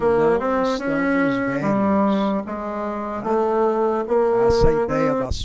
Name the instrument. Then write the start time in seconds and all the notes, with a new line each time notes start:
bassoon
0.00 A#3
0.39 C4
0.79 C#4
1.61 G3
2.46 G#3
3.23 A3
4.07 A#3
4.87 C4